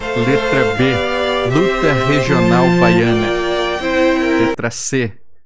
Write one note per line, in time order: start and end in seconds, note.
0.00 0.75 A3
0.00 0.77 A4
0.00 0.76 C5
0.00 1.49 F5
0.77 1.51 B3
0.77 2.26 G4
0.77 1.51 D5
1.49 2.26 C4
1.49 3.03 C5
1.49 2.25 E5
2.26 3.02 F3
2.26 3.78 F4
2.26 3.00 A5
3.00 3.79 A#3
3.00 3.81 D5
3.00 4.52 G5
3.79 4.54 C4
3.79 4.54 E4
3.79 4.19 C5
4.20 4.54 A#4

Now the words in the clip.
Letra B: Luta Regional Baiana. Letra C: